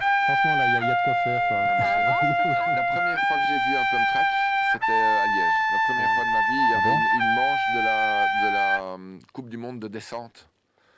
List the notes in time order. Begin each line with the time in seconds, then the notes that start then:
0.00 G5
0.80 F5
3.16 G5
4.81 A5
7.19 G5